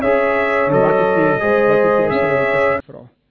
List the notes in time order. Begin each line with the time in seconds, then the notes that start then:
0.00 C#4 G#4 C#5 E5
0.70 F#3 A4 D#5
1.39 G#3 G#4 C5
2.09 C#4 C#5 E5